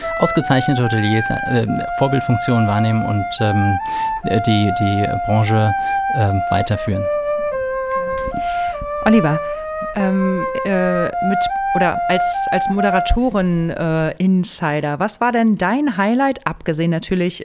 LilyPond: \new Staff \with { instrumentName = "flute" } { \time 4/4 \tempo 4 = 146 e''4 fis''4 g''2 | f''1~ | f''16 g''4 a''4 f''4.~ f''16~ | f''4~ f''16 g''2 f''8.~ |
f''16 dis''8 d''4. c''4.~ c''16~ | c''16 f''4 d''2 dis''8.~ | dis''16 c''4.~ c''16 dis''4 f''4 | g''4 f''4 g''4 f''4 | }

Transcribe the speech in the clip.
ausgezeichnete Hoteliers äh, Vorbildfunktionen wahrnehmen und ähm, die, die Branche äh, weiterführen. Genau. Oliver, ähm, äh, mit oder als, als Moderatoren-Insider, äh, was war denn dein Highlight, abgesehen natürlich